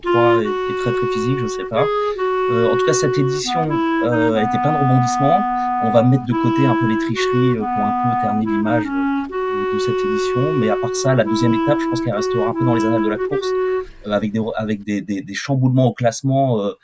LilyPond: \new Staff \with { instrumentName = "clarinet" } { \time 4/4 \tempo 4 = 139 f'4 fis'2. | gis'4 fis'2. | b8 e'4 dis'8 b2~ | b2~ b8 e'4.~ |
e'8 fis'4 b2 e'8 | dis'8 cis'4 fis'2~ fis'8~ | fis'2 e'2 | fis'4 e'4. fis'16 g'16 fis'4 | }